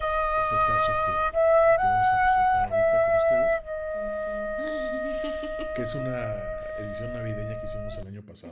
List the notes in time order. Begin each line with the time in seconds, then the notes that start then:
0.00 D#5
1.33 E5
1.77 F#5
2.70 E5
3.59 D#5